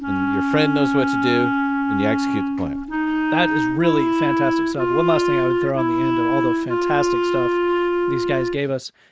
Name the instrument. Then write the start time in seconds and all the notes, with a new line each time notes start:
clarinet
0.00 C#4
2.87 D#4
3.79 E4
4.76 F4
5.74 E4
6.67 F4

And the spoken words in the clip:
and your friend knows what to do, and you execute the plan. That is really fantastic stuff. One last thing I would throw on the end of all the fantastic stuff these guys gave us